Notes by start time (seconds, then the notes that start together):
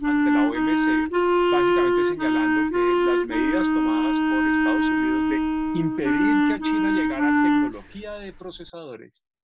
0.00 D4
0.52 D#4
1.10 F4
2.15 D#4
2.70 F4
3.29 D#4
6.02 D4
6.58 D#4
7.15 D4